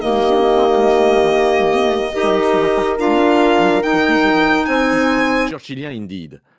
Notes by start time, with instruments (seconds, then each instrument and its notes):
0.00 bassoon D#3, clarinet A#3, horn G4, violin D#5
2.12 bassoon D#4, clarinet G4, horn A#4
2.98 bassoon D4, clarinet F4, violin F5
3.82 clarinet D#4, bassoon D#4, violin G5
4.65 bassoon C4, horn C5, violin G#5